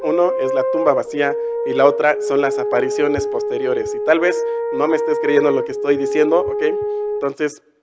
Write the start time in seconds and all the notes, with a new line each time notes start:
0.00 C5
1.04 A#4
2.07 G#4
4.13 A#4
5.68 G#4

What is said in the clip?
Uno es la tumba vacía y la otra son las apariciones posteriores. Y tal vez no me estés creyendo lo que estoy diciendo, ¿ok? Entonces,